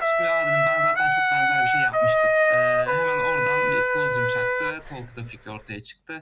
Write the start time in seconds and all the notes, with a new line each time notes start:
0.00 E5
0.96 F#5
1.92 D#5
2.86 B4